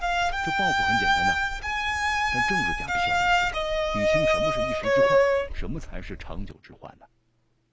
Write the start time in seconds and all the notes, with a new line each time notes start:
0.00 F5
0.32 G5
1.62 G#5
2.87 F5
3.53 D#5
4.83 C#5